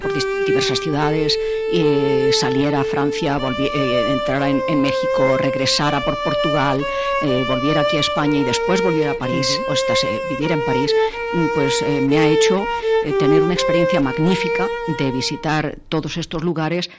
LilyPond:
\new Staff \with { instrumentName = "violin" } { \time 4/4 \tempo 4 = 124 g'2 a'2~ | a'2. d''4~ | d''4 c''2. | d''2 cis''4 d''4~ |
d''4 ais'2 c''4~ | c''4. ais'4 a'8 ais'4~ | ais'4 a'4 ais'8 a'8 g'4 | c''4 ais'2. | }